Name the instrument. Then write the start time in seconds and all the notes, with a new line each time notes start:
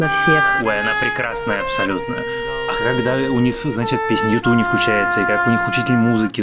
oboe
0.00 G4
0.63 G#4
1.30 A#4
1.58 C5
1.88 A#4
3.80 A4
4.42 F4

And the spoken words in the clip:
на всех. Ой, она прекрасная абсолютно. А когда у них, значит, песня YouTube не включается, и как у них учитель музыки,